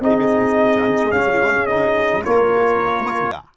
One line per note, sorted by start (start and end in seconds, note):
0.00 1.11 C4
0.00 1.12 D#4
0.00 2.25 G#4
0.00 1.11 D#5
1.11 2.23 C#4
1.11 1.68 C#4
1.11 1.66 F5
1.66 2.24 D#4
1.66 2.22 D#5
2.24 3.31 A#3
2.24 3.31 F4
2.24 3.31 A#4
2.24 3.31 C#5